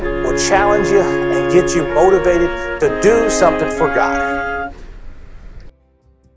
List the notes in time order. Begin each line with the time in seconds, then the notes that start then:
0.00 C#3 F4 G#4 C#5
1.89 A#3 A#4
2.81 C4 D#4 G#4 D#5
3.73 C#4 F5